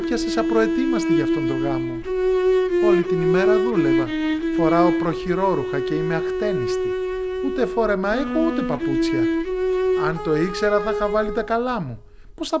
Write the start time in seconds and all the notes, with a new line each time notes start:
0.00 E4
2.05 F#4
2.70 F4
3.04 F#4
3.74 E4
4.06 D#4
4.40 E4
5.09 F#4
8.11 B3
8.80 E4
9.44 F#4
10.15 G#4